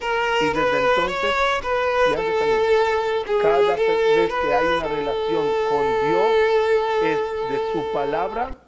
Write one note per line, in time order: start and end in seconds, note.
0.00 0.54 A#4
0.54 1.07 B4
1.07 1.61 C#5
1.62 2.16 B4
2.16 3.24 A4
3.26 3.77 G#4
3.77 4.29 A4
4.29 4.83 B4
4.83 8.48 A4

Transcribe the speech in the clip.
Y desde entonces, y antes también, cada vez que hay una relación con Dios, es de su palabra